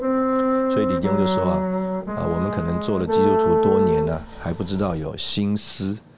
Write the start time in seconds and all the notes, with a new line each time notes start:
0.00 C4
1.02 F#3
2.06 G#3
3.06 A3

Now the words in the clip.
所以李丁就说啊，啊，我们可能做了基督徒多年呢，还不知道有心思